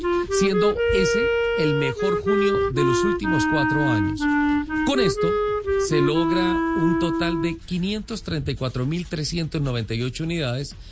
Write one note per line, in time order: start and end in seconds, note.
0.00 0.24 F4
0.28 0.50 G4
0.50 0.75 G#4
0.75 1.96 A#4
1.96 2.20 G#4
2.23 2.72 G4
2.73 3.20 F4
3.20 4.16 D#4
4.16 4.65 D4
4.65 4.90 D#4
4.92 5.14 G4
5.14 5.63 G#4
5.64 5.88 G4
5.88 6.11 F4
6.11 7.57 E4